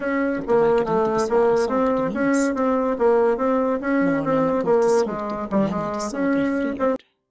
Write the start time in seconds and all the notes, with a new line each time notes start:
0.00 C#4
0.47 A#3
0.84 A3
1.29 A#3
1.68 C4
2.13 C#4
2.54 C4
2.98 A#3
3.37 C4
3.80 C#4
4.24 C4
4.65 A#3
5.05 G#3
5.50 G3
5.70 G#3
6.11 C#4
6.79 C4